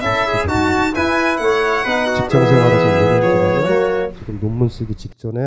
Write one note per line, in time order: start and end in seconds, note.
0.00 0.47 C#4
0.00 0.47 E4
0.00 0.27 A4
0.00 0.45 E5
0.27 0.47 G#4
0.47 0.92 D#4
0.47 0.93 F#4
0.47 0.94 A5
0.94 1.85 E4
0.94 1.39 E4
0.94 1.40 B4
0.94 1.37 G#5
1.37 1.85 A3
1.37 2.28 F#5
1.43 1.84 C#5
1.84 2.31 B3
1.84 2.30 D#4
1.84 2.06 B4
2.06 2.29 F#4
2.29 3.21 E3
2.29 3.66 B3
2.29 3.64 G#4
2.29 3.21 E5
3.21 3.67 F3
3.21 4.12 C#5
3.64 4.12 F#3
3.64 4.11 A#3
3.64 4.10 F#4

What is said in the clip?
다시 또못 올라갈 거야. 직장 생활에서 5년 지나면 지금 논문 쓰기 직전에